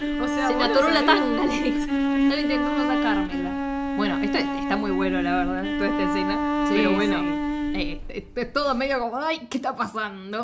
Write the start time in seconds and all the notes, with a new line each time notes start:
0.00 D4
1.88 C#4
2.33 D4
3.30 C#4
5.62 D4